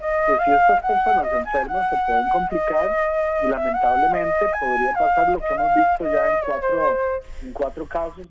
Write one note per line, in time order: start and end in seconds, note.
0.00 0.38 D#5
0.38 0.80 F5
0.81 1.22 F#5
1.22 1.43 D#5
1.45 1.66 G#5
1.67 2.49 F#5
2.49 3.53 D#5
3.54 3.73 E5
3.73 4.13 F#5
4.13 4.53 D#5
4.53 4.94 G#5
4.94 5.36 F5
5.40 5.57 D#5
5.57 5.98 F5
6.01 6.42 D#5
6.42 6.61 C#5
6.61 7.23 C5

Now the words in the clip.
que si estas personas se enferman se pueden complicar y lamentablemente podría pasar lo que hemos visto ya en cuatro en cuatro casos